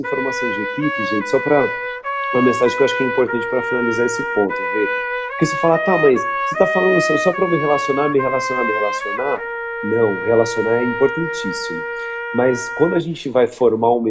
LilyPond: \new Staff \with { instrumentName = "trumpet" } { \time 4/4 \tempo 4 = 147 b'2 cis''4 b'4~ | b'4 cis''4. b'4. | ais'2. b'4~ | b'4 cis''4 dis''4 cis''4 |
dis''2 cis''2 | c''2 cis''8 b'8 ais'4~ | ais'1~ | ais'1 | }